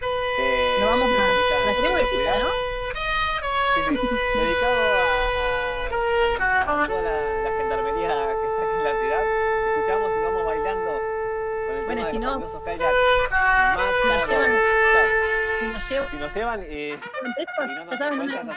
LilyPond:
\new Staff \with { instrumentName = "oboe" } { \time 4/4 \tempo 4 = 122 b'1~ | b'2 dis''4 cis''4 | b'1 | ais'4 fis'8 d'8 a'2~ |
a'1~ | a'1~ | a'2 b'4 fis'4 | b'4 a'2. | }